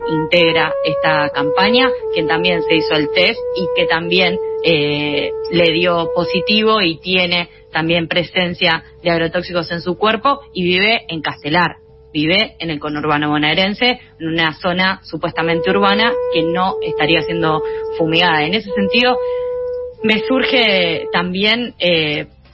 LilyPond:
\new Staff \with { instrumentName = "horn" } { \time 4/4 \tempo 4 = 90 ais'8 b'8 cis''4 b'4 a'4~ | a'4 b'4 a'2~ | a'4 b'4 a'2~ | a'1~ |
a'1~ | a'2. b'4~ | b'4 a'2. | b'2 a'2 | }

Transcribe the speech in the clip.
integra esta campaña, quien también se hizo el test y que también eh, le dio positivo y tiene también presencia de agrotóxicos en su cuerpo y vive en Castelar, vive en el conurbano bonaerense, en una zona supuestamente urbana que no estaría siendo fumigada. En ese sentido, me surge también eh,